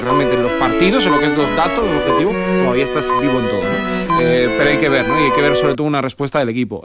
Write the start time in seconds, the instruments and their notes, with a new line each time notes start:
0.00 cello B3, viola F#4, violin B4 D5
0.46 cello C#4, viola E4, violin E5
0.69 violin A4
0.92 viola D4, cello D4, violin F#5
1.37 cello G#3, violin B4 E5
1.60 cello A#3, viola C#4, violin C#5
1.78 cello B3, viola D4, violin F#4 D5
2.03 viola E4, violin G#4
2.26 cello F#3, viola F#4, violin A#4 C#5
2.68 cello B3, violin B4 D#5
3.60 cello G3, viola B3, violin E5
3.83 cello F#3
4.08 cello E3, viola E4, violin G5
4.37 cello A3, violin C5 F#5
4.85 cello B3, violin B4 G5
5.29 viola F#4, violin D5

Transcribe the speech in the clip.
realmente en los partidos, en lo que es los datos, los objetivos, todavía estás vivo en todo, ¿no? Eh, pero hay que ver, ¿no? Y hay que ver sobre todo una respuesta del equipo.